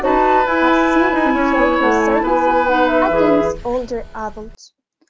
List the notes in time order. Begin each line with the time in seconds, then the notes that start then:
0.00 D#4 F#4 B4 A5
0.45 E4 G#5
1.12 D#4
1.33 C#4 C#5
1.55 B3
1.81 A3 F#5
1.99 G#5
2.13 A5
2.21 B3 B4 G#5
2.66 D#4 F#5
2.87 E5
3.10 E3 G#4